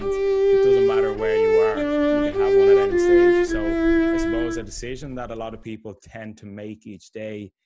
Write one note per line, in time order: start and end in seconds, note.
0.00 1.15 G4
1.19 1.75 A4
1.75 2.32 D4
2.33 2.90 G4
2.90 3.47 F4
3.48 4.63 E4